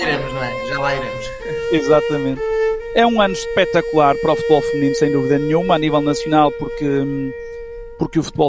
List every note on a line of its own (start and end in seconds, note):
0.01 1.41 C5
1.41 2.34 A#4
2.36 2.79 A4
2.79 8.41 A#4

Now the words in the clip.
iremos, não é? Já lá iremos. Exatamente. É um ano espetacular para o futebol feminino, sem dúvida nenhuma, a nível nacional, porque, hum, porque o futebol